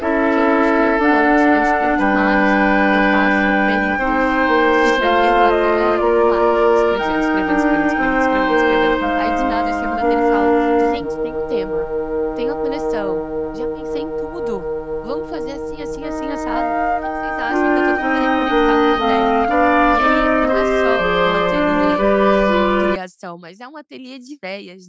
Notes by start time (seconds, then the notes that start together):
0.00 C#4 E4 A4 E5
0.98 D4 F#5
1.98 G3 B4 G5
3.98 C4 D#4 C5
4.47 A#3
4.98 A3 F4 F5
5.50 D#5
5.97 A#3 A#4 D5
6.97 D#4 G5
7.45 D4
7.97 C4 C5
8.47 A#3
9.00 G#3 F5
9.98 A#3 D4 A#4
10.97 D#3 D#4 G5
16.00 D#4
16.49 F5
17.00 G5
17.48 D4 F4
17.96 C4 D#4 D#5
18.46 A#3 D4
18.96 A3 C4 F5
19.47 B3 D4 D5
19.98 C4 D#4 D#5
20.48 G4 C5
20.97 F3 G#4 D5
21.50 D4
21.96 G3 G4 B4
22.47 F4